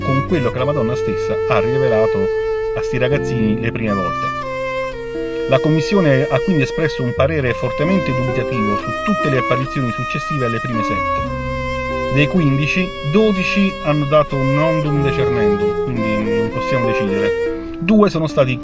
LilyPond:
\new Staff \with { instrumentName = "viola" } { \time 4/4 \tempo 4 = 109 cis''8 b'8 a'2.~ | a'2. d''4 | c''4 ais'2.~ | ais'4. c''2 cis''8 |
dis''4 cis''8 dis''2 cis''8~ | cis''8 c''2 cis''4.~ | cis''2 c''4 gis'4~ | gis'4 c''8 ais'8 c''4 ais'4 | }